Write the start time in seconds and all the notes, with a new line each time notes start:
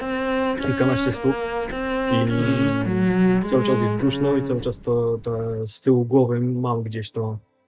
0.00 C4
0.58 C#4
1.12 A#3
1.70 C4
2.28 C#4
2.85 F#3
3.42 G#3
4.01 C#3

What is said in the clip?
kilkanaście stóp. I cały czas jest duszno i cały czas to, to z tyłu głowy mam gdzieś to